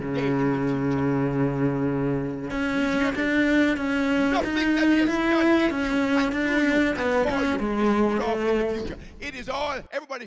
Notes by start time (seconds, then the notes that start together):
0.00 C#3
2.50 C#4
3.15 D4
3.76 C#4
4.44 D#4
5.07 E4
5.70 C#4
6.32 D4
6.96 B3
7.29 C#4
7.59 G#3
8.21 A3